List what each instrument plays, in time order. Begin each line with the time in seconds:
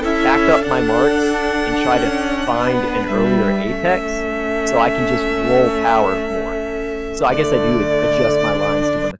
0.00 cello C#4, viola E4, violin A4 E5
0.60 viola D4, cello D4, violin F#5
1.87 cello C#4
2.47 cello B3, violin B4
3.07 cello G3, violin E5
3.66 cello A3, viola C#4, violin A4
7.29 cello D3, viola A3, violin D5
8.53 viola D4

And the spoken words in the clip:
back up my marks and try to find an earlier apex so I can just roll power more. So I guess I do adjust my lines to when the